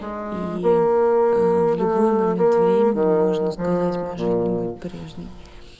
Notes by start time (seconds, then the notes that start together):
0.00 G#3
0.62 A#3
1.77 A3
2.37 A#3
2.94 D#3
3.57 F3
4.16 A#2